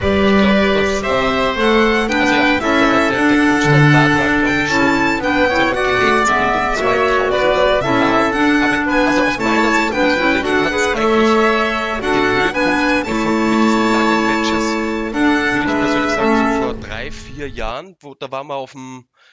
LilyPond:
<<
  \new Staff \with { instrumentName = "violin" } { \time 4/4 \tempo 4 = 115 d''2 e''4 fis''4 | g''4 e''4 fis''2~ | fis''8 g''8 a''4 g''4 fis''4 | e''2 d''4 e''4 |
fis''4 gis''4 a''4 g''4 | fis''4 e''2 fis''4 | gis''4 a''2.~ | a''4 fis''4 e''2 | }
  \new Staff \with { instrumentName = "oboe" } { \time 4/4 b'2 c''2 | b'4 a'2.~ | a'2 b'8 cis''8 d''4~ | d''4 cis''4 b'4 a'4~ |
a'4 b'4 cis''4 b'4 | a'8 b'8 cis''2 a'4 | b'4 cis''2.~ | cis''4 a'4 b'4 a'4 | }
  \new Staff \with { instrumentName = "clarinet" } { \time 4/4 g'2. a'4 | d'4 e'4 d'2~ | d'4 e'4 d'8 e'8 fis'4 | b4 fis'2 e'4 |
d'2 e'4 d'8 e'8 | fis'8 gis'8 a'2 fis'4 | d'4 e'2.~ | e'4 d'2 cis'4 | }
  \new Staff \with { instrumentName = "double bass" } { \time 4/4 g2 c'4 a4 | b4 cis'4 d'4 d4 | d'4 cis'4 b4. a8 | gis4 ais4 b4 cis'4 |
d'4 b4 a4 b8 cis'8 | d'4 a2 d'4 | b4 a2.~ | a4 d'4 gis4 a4 | }
>>